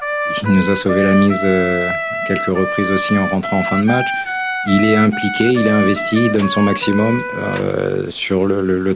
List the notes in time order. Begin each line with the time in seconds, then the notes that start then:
0.00 D5
0.44 B4
0.88 D5
1.29 E5
2.54 D5
3.42 E5
3.86 G5
4.25 F#5
4.67 E5
5.11 F#5
5.55 D5
5.95 E5
6.14 D5
6.40 C#5
6.81 B4